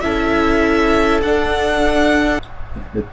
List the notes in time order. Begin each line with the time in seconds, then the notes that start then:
0.00 C#4 E4 A4 E5
1.22 D4 F#5